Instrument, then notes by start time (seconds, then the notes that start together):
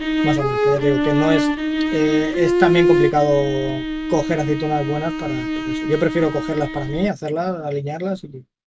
viola
0.00 D#4
0.38 G#4
0.80 D4
1.57 D#4
2.33 F4
3.13 D#4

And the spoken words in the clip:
Más o menos, pero ya te digo que no es. Eh, es también complicado coger aceitunas buenas para, eso. Yo prefiero cogerlas para mí, hacerlas, alinearlas y,